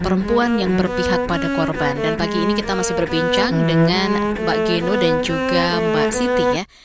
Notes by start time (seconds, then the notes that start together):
0.00 F#3
0.21 G#3
0.43 A#3
0.67 F#3
0.85 B3
1.29 C#4
1.75 B3
1.96 A3
2.19 G#3
2.63 A#3
3.07 B3
3.50 E3
3.92 G#3
4.37 A3
4.80 B3
5.28 C4
5.70 A3
6.13 B3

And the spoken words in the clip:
perempuan yang berpihak pada korban. Dan pagi ini kita masih berbincang dengan Mbak Geno dan juga Mbak Siti ya.